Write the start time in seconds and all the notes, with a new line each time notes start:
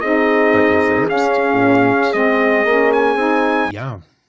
0.00 C4 D#4 G#4 D#5
1.08 C#4 F5
2.12 G#3 C4 D#5
2.64 A#3 C#4
2.92 G#5
3.15 C4 D#4